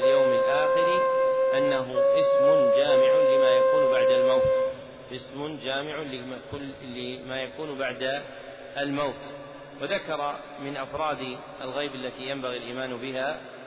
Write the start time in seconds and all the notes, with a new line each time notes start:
0.00 C5
1.92 C#5
2.87 C5
4.74 C#5